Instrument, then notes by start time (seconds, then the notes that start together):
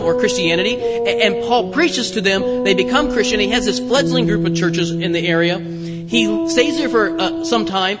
tuba
0.00 B3
0.79 A#3
1.57 F#3
2.37 B3
3.95 E3
6.11 E4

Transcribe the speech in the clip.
or Christianity. And, Paul preaches to them. They become Christian. He has this fledgling group of churches in the area. He stays there for uh, some time